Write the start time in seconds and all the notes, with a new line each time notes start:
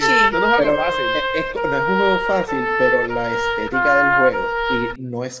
0.00 A4
0.31 A#4
0.63 C5
1.55 A#4
2.47 A4
3.08 A#4
3.71 F4
4.31 A#4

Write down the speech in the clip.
Michi. No Pero fácil. es- es- no es un juego fácil, pero la estética del juego y no es